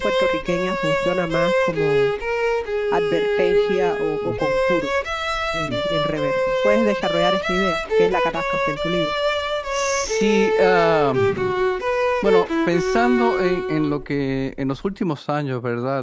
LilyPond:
\new Staff \with { instrumentName = "violin" } { \time 4/4 \tempo 4 = 137 c''4 cis''2 c''4 | gis'4 ais'4 gis'2~ | gis'2 c''4 cis''8 e''8~ | e''4 d''4 c''2 |
d''4 e''4 a'8 b'8 cis''4 | d''2 cis''4 a'4~ | a'4. g'8 fis'4 b'4 | a'8 e'8 fis'2. | }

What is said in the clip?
puertorriqueña, funciona más como advertencia o, conjuro eh, en reverso. ¿Puedes desarrollar esa idea? ¿Qué es la catástrofe en tu libro? Sí, bueno, pensando en, lo que en los últimos años, ¿verdad?